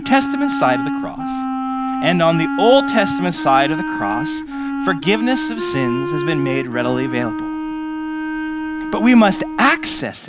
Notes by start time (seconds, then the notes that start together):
0.00 C#4
1.15 C4
2.23 C#4
3.33 D#4
4.46 C#4
5.01 D#4
5.55 F4
6.68 D#4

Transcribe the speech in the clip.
Testament side of the cross and on the Old Testament side of the cross, forgiveness of sins has been made readily available. But we must access